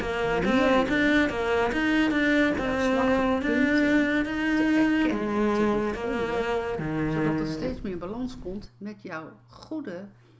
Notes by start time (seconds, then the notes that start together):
0.00 A#3
0.44 C4
0.88 D4
1.29 A#3
1.72 D#4
2.10 D4
2.58 C4
3.41 D4
4.25 D#4
5.10 G#3
5.94 A#3
6.78 D#3